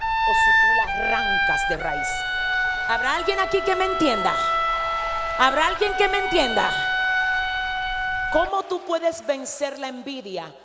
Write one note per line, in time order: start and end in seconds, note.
0.00 0.87 A5
0.87 1.76 G5
1.79 3.13 F#5
3.14 5.79 E5
5.79 8.48 F#5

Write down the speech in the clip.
o si tú la arrancas de raíz. ¿Habrá alguien aquí que me entienda? ¿Habrá alguien que me entienda? ¿Cómo tú puedes vencer la envidia?